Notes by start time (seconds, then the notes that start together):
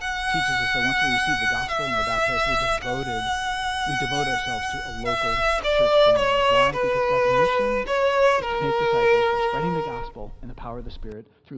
0.00 F#5
1.68 E5
2.81 F#5
5.04 E5
5.63 D5
6.16 C#5
6.72 B4
7.87 C#5
8.41 A#4